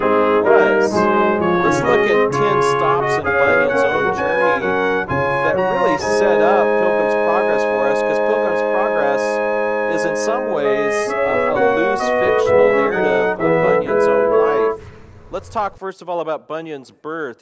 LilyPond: <<
  \new Staff \with { instrumentName = "trumpet" } { \time 4/4 \tempo 4 = 130 gis'4 ais'4 c''4 cis''4 | dis''4 cis''4. dis''8 f''4 | fis''4 gis''4 fis''4 gis''4 | ais''4 gis''2.~ |
gis''1~ | gis''2. dis''4 | e''4 fis''4 dis''4 e''4 | fis''4 e''4 b'4 cis''4 | }
  \new Staff \with { instrumentName = "horn" } { \time 4/4 dis'2. f'4 | fis'8 gis'2~ gis'8 cis''4~ | cis''8 b'16 ais'16 b'4 ais'4 cis''4~ | cis''4 c''2.~ |
c''1~ | c''1 | cis''2 b'2 | a'4 gis'8 a'8 b'4. a'8 | }
  \new Staff \with { instrumentName = "trombone" } { \time 4/4 c'4 ais4 gis4. cis'8~ | cis'8 c'8 f'4. fis'8 gis'4 | cis'8 fis'4 f'8 cis'4 f'4 | fis'8 f'8 dis'2.~ |
dis'1~ | dis'2. gis'4~ | gis'4 fis'2 b8 cis'8 | dis'4 b4 e'2 | }
  \new Staff \with { instrumentName = "tuba" } { \time 4/4 gis4 g4 fis4 f8 dis16 cis16 | gis4 cis2 cis'8 b8 | ais8 gis16 fis16 cis'4 fis4 cis4 | fis4 gis2.~ |
gis1~ | gis1 | cis'8 b8 ais4 b8 a8 gis4 | fis4 e8 fis8 gis4 a4 | }
>>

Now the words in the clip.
was. Let's look at 10 stops in Bunyan's own journey that really set up Pilgrim's Progress for us because Pilgrim's Progress is in some ways a, a loose fictional narrative of Bunyan's own life. Let's talk first of all about Bunyan's birth.